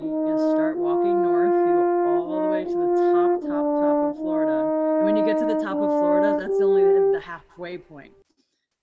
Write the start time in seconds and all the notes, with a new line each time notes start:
0.00 D#4
0.73 F4
2.24 D#4
2.64 F4
3.41 D4
4.16 D#4
5.67 D4
6.45 G4